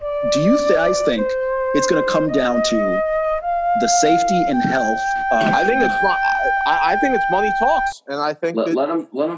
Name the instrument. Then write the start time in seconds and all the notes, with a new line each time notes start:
flute
0.00 D5
1.16 C5
2.27 D#5
3.40 F5
4.52 G5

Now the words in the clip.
do you guys think it's going to come down to the safety and health? Of I think the, it's I, I, think it's money talks, and I think let, that, let him let him